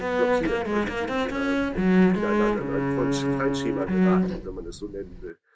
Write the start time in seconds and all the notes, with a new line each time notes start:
0.00 B3
0.46 A#3
0.65 G#3
0.88 A#3
1.08 C4
1.30 C#4
1.76 F#3
2.15 G#3
2.58 C#3
3.87 F#3